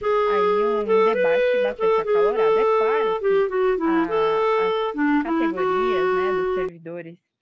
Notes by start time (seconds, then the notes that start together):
0.01 G#4
0.86 A4
1.14 B4
1.78 A4
2.04 G#4
2.33 A4
3.21 G4
3.48 F#4
3.77 E4
4.08 A4
4.94 D4
5.24 E4
5.53 F#4